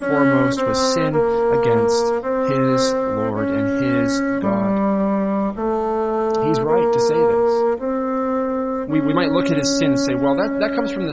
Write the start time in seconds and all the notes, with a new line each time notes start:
0.01 C#4
0.56 C4
1.12 A#3
2.22 C4
3.34 C#4
4.41 G3
5.56 A3
6.66 A#3
7.78 C4
8.87 C#4